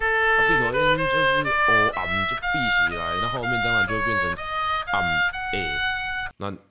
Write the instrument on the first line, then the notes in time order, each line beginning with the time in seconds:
oboe
0.00 A4
0.73 B4
0.97 C5
1.44 D5
1.92 E5
2.41 F5
2.90 D#5
3.42 F5
3.87 C#5
4.37 D#5
4.86 F5
5.32 F#5